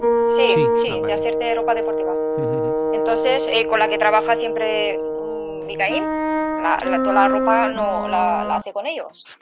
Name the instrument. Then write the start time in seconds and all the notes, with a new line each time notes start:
bassoon
0.00 A#3
0.86 D#3
5.88 D#4
6.82 C4
7.75 G#3